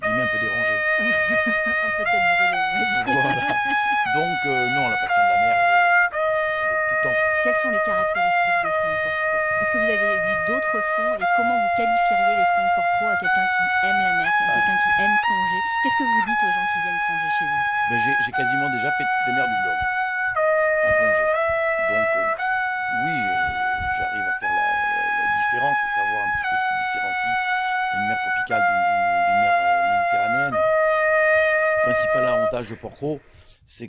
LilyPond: \new Staff \with { instrumentName = "trumpet" } { \time 4/4 \tempo 4 = 59 dis''2 f''8 fis''8 gis''4 | fis''4 f''4 dis''2 | f''8 dis''2~ dis''8 f''4~ | f''4 fis''4 gis''4 ais''4 |
gis''2 fis''2 | dis''4 e''4 fis''2 | gis''2 fis''2 | f''2 dis''2 | }